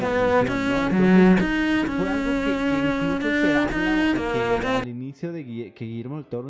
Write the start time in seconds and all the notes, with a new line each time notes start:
0.00 B3
0.47 C#4
0.91 F#3
1.40 D#4
1.86 C#4
3.21 D4
3.71 D#4
4.16 A#3
4.62 C4